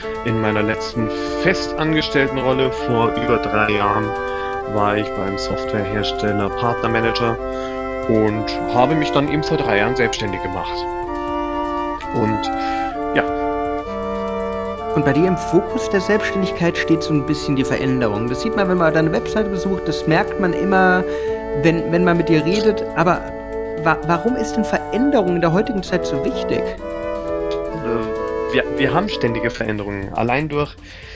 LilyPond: <<
  \new Staff \with { instrumentName = "flute" } { \time 4/4 \tempo 4 = 65 e''4 d''4 e''4 f''4 | g''4 e''4. f''8 g''4 | e''4 f''4 g''4 a''4 | ais''4 a''8 g''8 f''4 e''4 |
f''4 e''4 d''2~ | d''2. e''4~ | e''2 fis''2 | e''4 d''4 cis''4 b'8 cis''16 d''16 | }
  \new Staff \with { instrumentName = "viola" } { \time 4/4 cis''4 a'4 cis''4 d''4~ | d''4 c''2 d''4 | c''4. b'8 c''2 | d''4 e''4 d''2~ |
d''4 cis''4 a'2~ | a'1~ | a'1 | gis'8 a'8 b'8 gis'8 a'2 | }
  \new Staff \with { instrumentName = "horn" } { \time 4/4 a'4 f'4 a'2 | g'1~ | g'4 f'4 g'4 f'4~ | f'4 e'4 a'4 ais'4 |
a'4. g'8 fis'2~ | fis'2. cis'4~ | cis'2 d'4. cis'8 | b4 e'2 fis'8 d'8 | }
  \new Staff \with { instrumentName = "bassoon" } { \time 4/4 a4 d'4 a4 d'4 | b4 c'2 b4 | c'4 d'4 e'4 f'4 | d'4 cis'4 d'4 g4 |
a4 a,4 d2~ | d2 d'4 a4~ | a2 d2 | e8 fis8 gis8 e8 a8 b8 d'8 b8 | }
>>